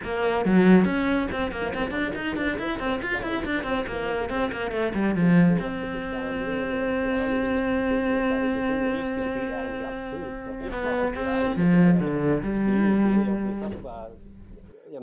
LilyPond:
\new Staff \with { instrumentName = "cello" } { \time 4/4 \tempo 4 = 140 ais4 fis4 cis'4 c'8 ais8 | c'8 d'8 dis'8 d'8 e'8 c'8 f'8 e'8 | d'8 c'8 ais4 c'8 ais8 a8 g8 | f4 c'2.~ |
c'1~ | c'1~ | c'4 b4 c'4 f4 | d4 g2. | }